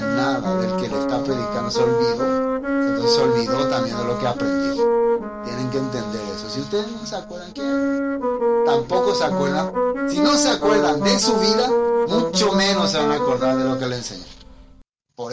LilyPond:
\new Staff \with { instrumentName = "bassoon" } { \time 4/4 \tempo 4 = 139 cis'4 fis4 cis4 gis4 | ais4 c'4 cis'4 ais4 | c'4 gis4 cis'4 ais4 | gis1~ |
gis4. cis'4. b8 ais8~ | ais8 b4 fis4 b8 cis'8 d'8~ | d'8 d4 g8 a4 ais4 | e8 fis8 g4 a8 b8 c'4 | }